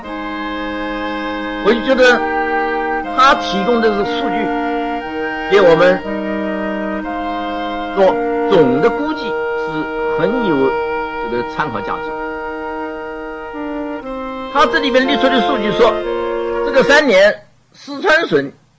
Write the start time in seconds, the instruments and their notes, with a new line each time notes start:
0.00 bassoon G#3, clarinet D#4, oboe C5
0.06 flute G#5
2.02 bassoon A#3, oboe G4, flute G5
3.03 bassoon G#3, oboe C5, flute F5
4.02 bassoon A#3, clarinet D4, oboe A#4
5.00 bassoon D#3, clarinet D#4, flute G5
5.55 clarinet D4
6.01 bassoon G3, clarinet D#4, flute D#5
7.02 bassoon G#3, oboe C5, flute F5
8.03 bassoon A#3, clarinet D4, oboe A#4
9.01 bassoon D#3, clarinet D#4, flute G5
12.04 bassoon D#4
13.53 bassoon D4
14.01 bassoon C4, oboe C5
14.54 bassoon A#3
15.00 bassoon A3, clarinet F4, flute F5
15.53 flute D#5
16.02 bassoon A#3, flute C#5
16.53 oboe A#4